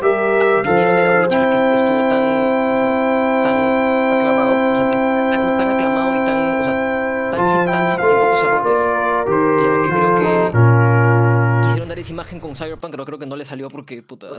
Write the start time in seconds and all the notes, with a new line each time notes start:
0.00 G3 G4 A#4 E5
0.63 F3 A4 C5 F5
1.29 C4 E4 G5
7.35 F3 F4 A5
7.66 E4 G5
7.97 A3 F4 F5
8.62 A#3 D5
8.92 A#4
9.25 D#3 G4 C5
9.87 F3 F4 A4
10.23 D#4
10.52 A#2 C#4 F4 A#4